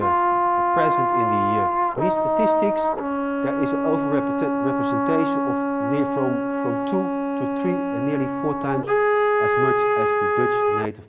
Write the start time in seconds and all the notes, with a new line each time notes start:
0.00 F4
1.99 D#4
2.98 C#4
8.87 G#4